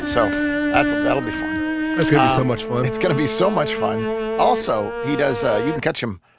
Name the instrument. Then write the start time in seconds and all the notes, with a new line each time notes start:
cello
0.00 D4
1.14 D#4
2.34 A3
4.64 A#3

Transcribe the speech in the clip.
So that'll, that'll be fun. That's going to be so much fun. It's going to be so much fun. Also, he does, uh, you can catch him